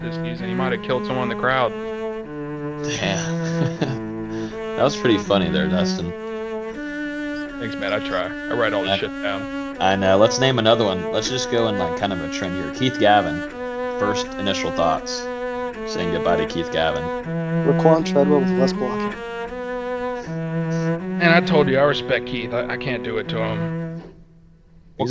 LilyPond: \new Staff \with { instrumentName = "cello" } { \time 4/4 \tempo 4 = 80 e8 fis8 gis4 a4 d4 | e4 a,4 a8 gis8 fis4 | a4 d'4 cis'4 d'4 | cis'4 b4 a4 b4 |
cis'4 d'4 b4 c'4 | b4 a4 b4 e4 | fis4 gis8 ais8 b4 e4 | fis4 b,2 e4 | }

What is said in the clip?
this season, he might have killed someone in the crowd. Damn. that was pretty funny there, Dustin. Thanks, man. I try. I write all this Yeah. shit down. I know. Let's name another one. Let's just go in like kind of a trend here. Keith Gavin. First initial thoughts. Saying goodbye to Keith Gavin. Laquon Treadwell with less blocking. And I told you, I respect Keith. I, I can't do it to him. He's